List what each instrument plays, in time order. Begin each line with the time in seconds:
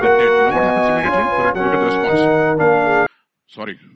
0.00 tuba A#3, trombone F#4, horn A#4, trumpet F#5
0.50 tuba B3, horn D#5, trumpet G#5
1.04 tuba C#4, trombone F4, horn C#5
1.29 horn B4
1.53 tuba F#3, trombone C#4, horn A#4, trumpet F#5
2.07 tuba D#3, trombone D#4
2.57 tuba A#3, trombone D4, trumpet F5
2.83 horn G#4